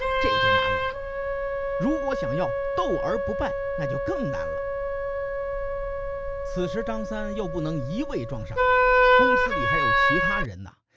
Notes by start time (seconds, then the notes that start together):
0.00 C5
0.93 C#5
8.56 B4
9.49 C#5